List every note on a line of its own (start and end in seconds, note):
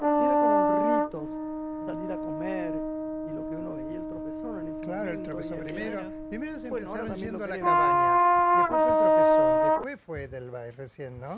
0.00 1.09 D4
1.09 7.62 D#4
7.62 8.70 F4
8.70 9.79 D#4